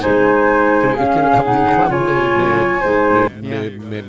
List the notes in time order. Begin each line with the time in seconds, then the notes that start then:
0.00 G#3 D#4 C5 G#5
0.93 C#4 G#4 F5
1.43 D#4 F#5
1.87 C#3 F4 C#5 G#5
2.36 F#3
2.81 G#3 D#4 C5